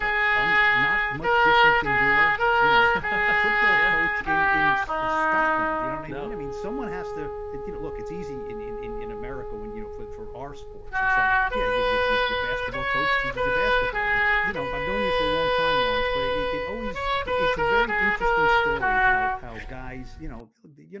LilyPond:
\new Staff \with { instrumentName = "oboe" } { \time 4/4 \tempo 4 = 99 gis'2 ais'4 gis'4 | ais'4 gis'2 g'4 | dis'2 gis'2~ | gis'1~ |
gis'2 fis'4 b'4~ | b'4 cis''4 b'4 gis'4 | b'1 | cis''8 b'8 ais'8 gis'8 ais'4 fis'4 | }